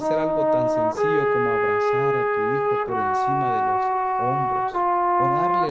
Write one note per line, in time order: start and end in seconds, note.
0.00 0.95 D#4
0.96 2.87 G#4
2.87 4.73 F#4
4.73 5.68 F4